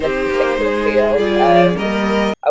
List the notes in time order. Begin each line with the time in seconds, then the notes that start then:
0.00 C4 D#4 G4 C5
0.29 A#3
0.57 G#3 G#4
1.17 G3 F4 D5
1.46 F3
1.74 G3 A#3 A#4 D#5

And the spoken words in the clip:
this particular field. Um, I